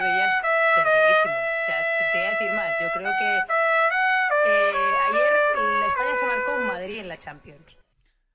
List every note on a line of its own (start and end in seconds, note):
0.00 0.42 F#5
0.43 0.84 E5
0.84 1.25 D#5
1.25 3.03 E5
3.03 3.45 F#5
3.48 3.90 E5
3.90 4.30 F#5
4.30 4.72 D5
4.72 5.12 C#5
5.12 5.54 D5
5.54 5.96 C#5
5.96 6.80 B4